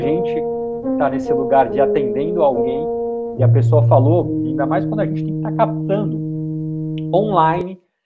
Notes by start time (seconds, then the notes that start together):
0.00 A#3
0.83 C4
1.25 A#3
1.67 G#3
2.53 A#3
3.37 A#2
4.20 D#3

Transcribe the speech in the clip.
gente está nesse lugar de atendendo alguém e a pessoa falou, ainda mais quando a gente tem que estar tá captando online